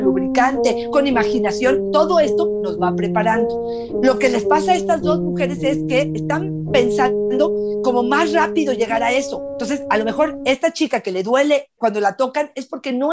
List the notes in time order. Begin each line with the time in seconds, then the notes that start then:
0.00 C4
0.54 A#3
1.12 G#3
1.65 G3
2.22 G#3
2.76 F3
3.32 A#3
3.92 G#3
4.42 G3
5.02 F3
5.56 D#3
6.69 G#3
8.89 C#4